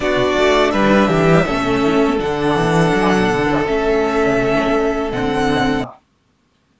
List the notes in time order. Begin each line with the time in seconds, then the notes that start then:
0.00 B3 D4 F#4 D5
0.37 A3
0.70 G3 B4 E5
1.08 E3 G4
1.46 A3 C#4 A4
2.18 D3 D4 F#5
2.55 E3
2.94 F#3
3.29 D3
3.65 A3 C#4 E5
5.11 D3 C4 F#5